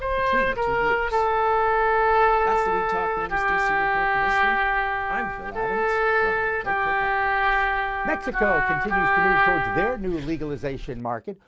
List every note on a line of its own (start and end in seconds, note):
0.00 0.56 C5
0.56 1.11 A#4
1.11 3.29 A4
3.29 5.52 G4
5.54 6.65 A4
6.65 8.31 G4
8.32 8.88 F#4
8.89 10.00 G4